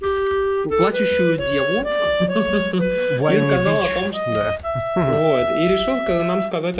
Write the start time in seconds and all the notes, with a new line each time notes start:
0.01 G4
0.68 A4
0.92 B4
1.38 C#5
1.84 D5
2.28 C#5
2.78 B4
3.21 C#5
4.12 D#5
4.62 E5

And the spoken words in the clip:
плачущую деву и сказал о том, что... Да. Вот, и решил нам сказать